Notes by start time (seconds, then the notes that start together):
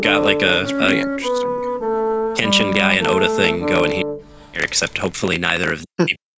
0.00 D3
0.61 C#4
1.21 B3
1.79 A3
2.41 G3
2.98 A3
3.58 D3